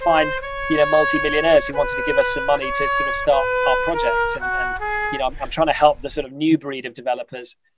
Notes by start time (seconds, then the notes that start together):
0.00 C5
0.41 C#5
1.73 B4
2.60 C#5
3.31 B4
3.93 A#4
4.40 F#4
4.79 G#4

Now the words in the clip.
find you know multi-millionaires who wanted to give us some money to sort of start our projects and and you know i'm, I'm trying to help the sort of new breed of developers